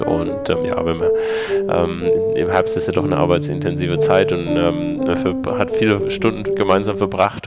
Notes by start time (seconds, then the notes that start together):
0.01 D4
0.26 C#4
0.50 B3
0.98 A3
1.47 G3
2.01 A3
2.96 D3
3.94 A3
4.46 D4
4.97 C4
5.46 B3
5.69 A3
5.97 G3
6.18 F#3
6.43 G3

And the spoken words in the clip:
Und ähm, ja, wenn man ähm, im Herbst ist ja doch eine arbeitsintensive Zeit und ähm, man hat viele Stunden gemeinsam verbracht.